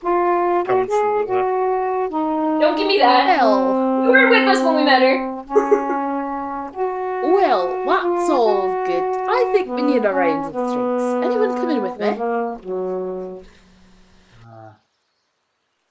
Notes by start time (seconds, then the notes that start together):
0.02 F4
0.64 F#4
0.87 G#4
1.25 F#4
2.09 D#4
2.95 C#4
3.36 C4
5.45 C#4
6.73 F#4
7.98 F4
8.40 F#4
9.65 B3
10.08 C#4
10.51 B3
11.96 G#3
12.16 A#3
12.59 F#3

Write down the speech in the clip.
coming from lua Don't give me that. Hell. You were with us when we met her. Well, that's all good. I think we need a round of drinks. Anyone coming with me? Uh,